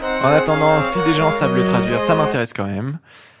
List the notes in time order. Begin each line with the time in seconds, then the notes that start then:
0.00 C4 D#4 C5 F#5
0.22 G#4
0.48 C#4 C#5 F5
0.69 C4
0.93 A#3 A#4 F#5
1.17 G#3 F5
1.40 F#3 D#5
1.88 G#3 G#4 C5
2.14 F#4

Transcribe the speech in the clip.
En attendant, si des gens savent le traduire, ça m'intéresse quand même.